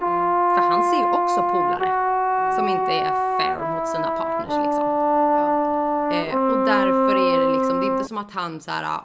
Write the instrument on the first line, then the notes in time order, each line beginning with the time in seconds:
trombone
0.00 F4
1.79 F#4
3.58 E4
4.47 D4
6.31 C4